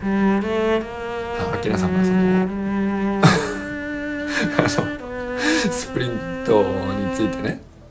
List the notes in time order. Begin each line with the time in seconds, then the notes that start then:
0.02 G3
0.42 A3
0.81 A#3
1.67 F#3
2.47 G3
3.34 D4
4.99 B3
5.84 C4